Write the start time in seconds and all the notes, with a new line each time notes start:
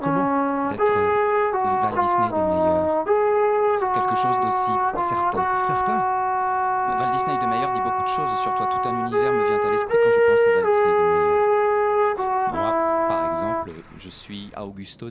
0.00 C#4
0.78 G#4
1.53 F#4
1.95 F4
2.31 D#4
3.06 G#4
3.80 F#4
4.96 F4
5.35 F#4
9.11 G#4
9.89 A#4
10.64 G#4
12.17 F#4
12.53 E4